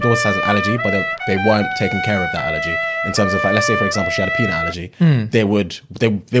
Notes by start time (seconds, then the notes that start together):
0.00 D5
0.77 E5
1.19 F#5
1.36 G5
1.59 F#5
2.36 E5
3.16 D5
3.93 E5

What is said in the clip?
daughters has an allergy, but they, they weren't taking care of that allergy in terms of like let's say for example she had a peanut allergy, they would they they